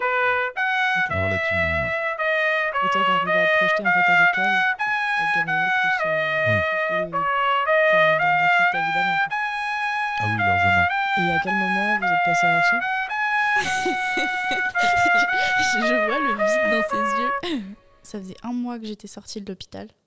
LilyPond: \new Staff \with { instrumentName = "trumpet" } { \time 4/4 \tempo 4 = 110 b'4 fis''4 e''2 | dis''4 cis''4 dis''4 f''4 | fis''8. gis''4~ gis''16 fis''4 dis''4~ | dis''4 cis''4 dis''4 f''4 |
g''4 gis''2 f''4 | g''4 gis''4 f''4. fis''8 | gis''4 fis''2 f''4 | fis''4 dis''8 cis''8 dis''4 cis''4 | }